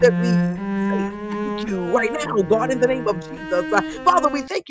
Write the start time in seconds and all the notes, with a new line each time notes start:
0.00 F3
0.57 G3
1.11 G#3
1.68 A#3
2.24 D#3
3.36 D#4
3.95 C4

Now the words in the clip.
that we say thank you right now, God, in the name of Jesus. Uh, Father, we thank